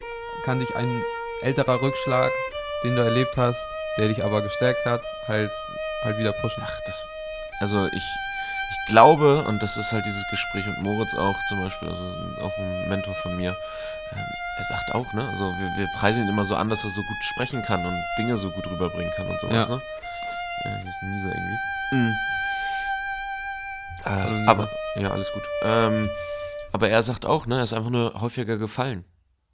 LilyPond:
\new Staff \with { instrumentName = "violin" } { \time 4/4 \tempo 4 = 72 ais'2 c''4 d''4 | dis''4 d''4 dis''2~ | dis''4 g''2 f''4~ | f''4 g''4 dis''2~ |
dis''4 f''4 g''2 | gis''4 f''4 dis''2 | f''4 g''2.~ | g''4 f''8 dis''8 d''2 | }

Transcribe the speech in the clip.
kann dich ein älterer Rückschlag, den du erlebt hast, der dich aber gestärkt hat, halt, halt wieder pushen. Ach, das, also ich, ich glaube, und das ist halt dieses Gespräch mit Moritz auch zum Beispiel, also auch ein Mentor von mir, ähm, er sagt auch, ne, also wir, wir preisen ihn immer so an, dass er so gut sprechen kann und Dinge so gut rüberbringen kann und sowas, Ja. ne? Ja, hier ist ein Nieser irgendwie. Mhm. Äh, Hallo, Nieser. aber, ja, alles gut. Ähm, aber er sagt auch, ne, er ist einfach nur häufiger gefallen.